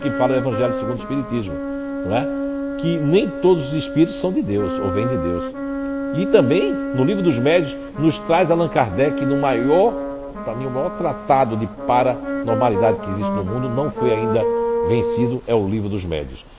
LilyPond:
\new Staff \with { instrumentName = "bassoon" } { \time 4/4 \tempo 4 = 125 cis'4 c'4 gis4 cis'4~ | cis'1~ | cis'4. c'2 cis'8~ | cis'1~ |
cis'8 gis2 cis'4.~ | cis'8 cis4 gis2~ gis8~ | gis8 cis4 cis'8 c'8 ais8 gis8 g8 | gis4 a4 ais2 | }